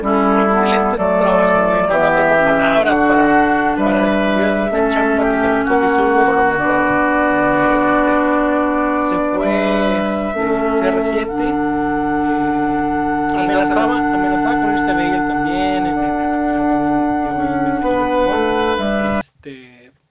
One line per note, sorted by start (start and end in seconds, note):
0.00 0.95 G3
0.00 0.47 C#4
0.00 0.97 E4
0.00 0.97 A4
0.51 0.96 B3
0.96 1.88 F#3
0.96 1.90 A3
0.96 1.88 A4
0.96 1.90 D5
1.88 2.82 E3
1.88 2.36 B3
1.88 2.82 G4
1.88 2.82 E5
2.36 2.82 C#4
2.82 3.77 D3
2.82 4.69 D4
2.82 3.76 F#4
2.82 3.76 F#5
3.76 4.70 G3
3.76 4.70 B4
3.76 5.65 E5
4.69 5.64 A3
4.69 6.57 C#4
4.69 5.20 A4
5.21 5.64 G4
5.64 6.61 A#3
5.64 9.39 F#4
5.64 6.58 F#5
6.57 9.42 B3
6.57 10.32 D4
6.57 9.38 D5
9.38 10.33 G3
9.38 10.35 B4
9.38 11.25 E5
10.33 11.27 A3
10.33 11.28 C#4
10.33 17.83 A4
11.27 15.93 D3
11.27 19.21 D4
11.27 18.77 F#5
15.93 17.34 D4
17.36 17.81 C#4
17.81 18.28 B3
17.81 19.21 B4
18.30 18.77 A3
18.77 19.21 G3
18.77 19.21 E5